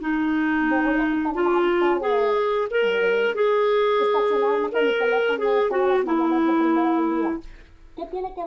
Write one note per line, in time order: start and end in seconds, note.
0.00 1.34 D#4
1.34 2.00 F4
2.00 2.68 G#4
2.70 3.35 A#4
3.35 4.69 G#4
4.71 5.38 A#4
5.38 5.70 G#4
5.70 6.04 F#4
6.05 7.39 E4